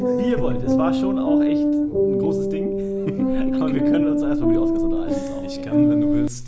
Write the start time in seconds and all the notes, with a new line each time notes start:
0.00 B3
0.65 C4
1.24 D4
1.92 G3
3.17 C4
3.77 D4
4.41 E4
5.06 C#4
5.70 D4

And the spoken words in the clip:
wie ihr wollt. Es war schon auch echt ein großes Ding. Aber wir können uns erstmal über die Oscars unterhalten. Ist auch okay. Ich kann, wenn du willst,